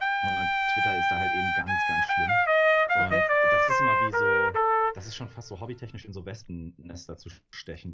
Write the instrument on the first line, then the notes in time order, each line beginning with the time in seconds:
trumpet
0.00 G5
1.66 G#5
2.08 G5
2.28 F5
2.46 D#5
2.88 F5
3.10 D#5
3.28 D5
3.69 C5
4.13 A#4
4.54 A4